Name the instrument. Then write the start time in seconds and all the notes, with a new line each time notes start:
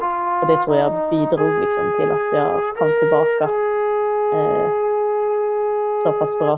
trombone
0.00 F4
0.67 D#4
1.36 G#4
2.75 A#4
3.43 G#4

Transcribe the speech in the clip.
och det tror jag bidrog liksom till att jag kom tillbaka eh, så pass bra